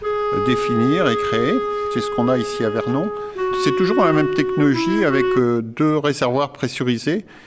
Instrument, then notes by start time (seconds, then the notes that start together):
clarinet
0.01 G#4
3.35 F#4
4.71 E4
5.07 F#4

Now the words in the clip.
définir et créer. C'est ce qu'on a ici à Vernon. C'est toujours la même technologie avec euh, deux réservoirs pressurisés